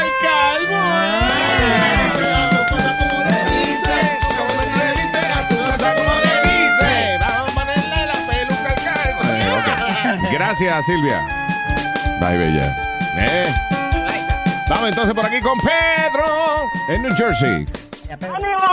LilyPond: \new Staff \with { instrumentName = "trumpet" } { \time 4/4 \tempo 4 = 109 c''4 d''4 e''2 | f''4 g''4 a''2~ | a''4. g''4 dis''4 f''8~ | f''8 g''4 gis''2 g''8~ |
g''2~ g''8 ais''4.~ | ais''8 gis''4 g''2~ g''8~ | g''2.~ g''8 gis''8 | ais''2. f''4 | }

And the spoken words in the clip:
al calvo. Como le dice a tu cosa, como le dice. Vamos a ponerle la peluca al calvo. Eh, Gracias, Silvia. Bye, bella. Eh. Vamos entonces por aquí con Pedro en New Jersey. ¡Ánimo,